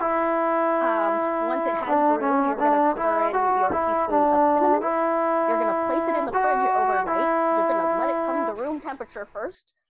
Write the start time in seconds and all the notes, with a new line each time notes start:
0.00 E4
1.86 D4
2.20 C#4
2.59 D4
2.96 E4
3.33 F#4
3.72 E4
4.09 D4
4.81 E4
6.33 F#4
7.07 E4